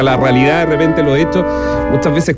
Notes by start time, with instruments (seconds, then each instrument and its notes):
0.00 bassoon D4, clarinet F#4, oboe A4, flute F#5
0.60 bassoon C#4, clarinet E4, flute E5
1.12 bassoon B3, clarinet D4, flute D5
1.72 oboe G#4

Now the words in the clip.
a la realidad, de repente lo hecho, muchas veces